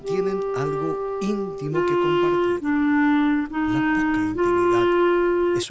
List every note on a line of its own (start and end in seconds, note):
0.00 1.72 G4
1.72 2.59 F4
2.60 3.47 D4
3.50 4.34 D#4
4.34 5.63 F4